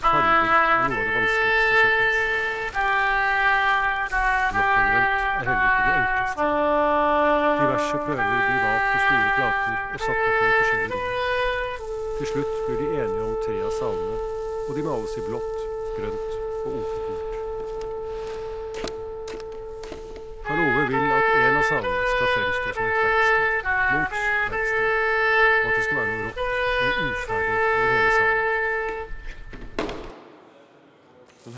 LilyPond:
\new Staff \with { instrumentName = "oboe" } { \time 4/4 \tempo 4 = 66 e'4 a'2 g'4~ | g'8 fis'8 g'4 fis'4 d'4~ | d'4 g'2 a'4 | b'4 a'2.~ |
a'1~ | a'2~ a'8 gis'8 a'4 | b'4 a'4 fis'8 gis'8 a'4~ | a'4 b'4 a'2 | }